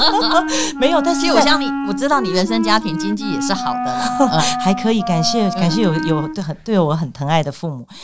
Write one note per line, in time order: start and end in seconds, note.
0.00 0.71 D#4
0.71 2.12 C#4
2.12 2.44 F#4
2.44 2.78 E4
2.78 3.13 D#4
3.17 3.52 C#4
3.52 4.93 B3
4.95 5.63 A#3
5.63 6.34 D#4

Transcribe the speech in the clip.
没有，但是我想你，我知道你原生家庭经济也是好的啦， 嗯、还可以，感谢感谢有有对很对我很疼爱的父母，